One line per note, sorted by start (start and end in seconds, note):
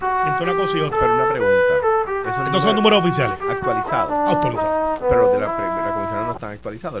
0.01 0.43 F#4
0.43 0.89 G4
0.91 1.37 A4
1.39 1.82 B4
1.82 2.05 A4
2.06 2.25 G4
2.25 3.39 F#4
3.40 3.62 G4
3.63 3.85 F#4
3.87 4.08 E4
4.08 4.54 D4
4.55 5.00 D#4
5.00 5.43 B3
5.43 6.34 E4